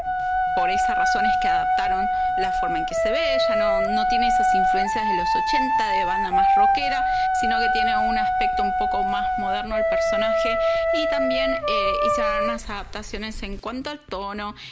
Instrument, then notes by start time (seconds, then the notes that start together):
flute
0.00 F#5
2.90 E5
3.87 F#5
4.83 A5
6.30 G5
6.79 F#5
9.68 E5
11.61 D5